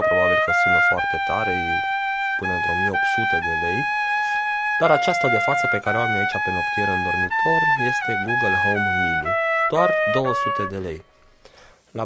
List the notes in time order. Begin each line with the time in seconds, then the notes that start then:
0.00 D#5
0.47 F5
0.97 G5
2.42 G#5
2.92 G5
3.41 G#5
4.84 F5
5.85 F#5
6.31 G#5
7.30 A5
7.77 G#5
8.01 F#5
8.27 G#5
8.75 F#5
9.24 E5
9.75 D#5
10.24 C#5